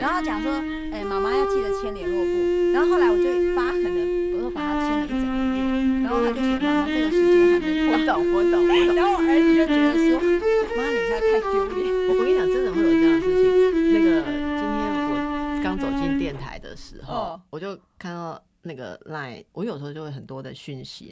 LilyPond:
\new Staff \with { instrumentName = "viola" } { \time 4/4 \tempo 4 = 118 dis'2 g'2 | f'1~ | f'4 d'4 c'2 | ais8 c'8 d'8 dis'8 f'4 dis'4 |
f'2 e'4 d'8 e'8 | f'8 a'8 ais'4 a'8 g'8 fis'4~ | fis'4 e'4 fis'4 e'4 | d'2. cis'4 | }